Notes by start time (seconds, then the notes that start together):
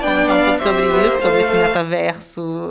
0.00 B3 D4 D5 G5
0.28 F5
0.58 C4 G4 C5 E5
0.90 B3
1.04 A#3
1.20 A3 A4 F5